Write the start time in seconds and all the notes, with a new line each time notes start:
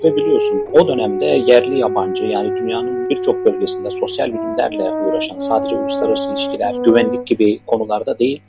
0.00 G#4
0.69 F#4
4.30 E4
4.64 D#4
5.29 C#4
6.62 B3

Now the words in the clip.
ve biliyorsun o dönemde yerli yabancı yani dünyanın birçok bölgesinde sosyal bilimlerle uğraşan sadece uluslararası ilişkiler, güvenlik gibi konularda değil